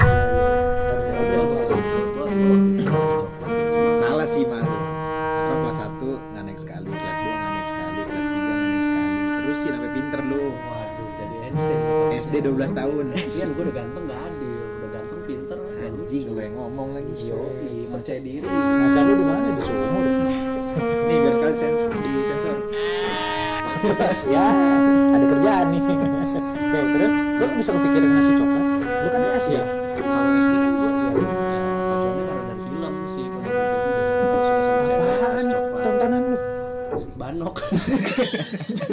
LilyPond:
\new Staff \with { instrumentName = "double bass" } { \time 4/4 \tempo 4 = 52 b4 ais8 gis8 g8 dis8 ais4 | dis2 dis'4 d'4~ | d'4 dis'4 dis4 gis4~ | gis1 |
cis'4 c'4 ais4 gis4 | dis'4 cis'2 d'4 | cis'4 b4 cis'4 fis4~ | fis4 b2. | }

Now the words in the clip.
Iya, iya, iya. Harus ya ada udah yang gue kasih ya. gue gue gue waktu itu gue ngasih coklat ya cuma Salah sih malu. Aturan kelas 1 nggak naik sekali, kelas 2 nggak naik sekali, kelas 3 nggak naik sekali. Terus sih sampai pinter lu. waduh jadi Einstein gue takutnya SD 12 tahun. Sian gue udah ganteng gak adil udah ganteng pinter Anjing lu yang ngomong lagi. Yoi, percaya diri Ngaca lu di mana? Di sumur. Nih biar sekali sens di sensor. ya, ada kerjaan nih. Oke, terus kok lu bisa kepikiran ngasih coklat? Lu kan SD. ya kalau SD kan gue ya, non, ya pacuannya karena dari film sih gue nonton film biasanya kan kalau suka sama cewek Apaan? kasih coklat Tontonan lu. banok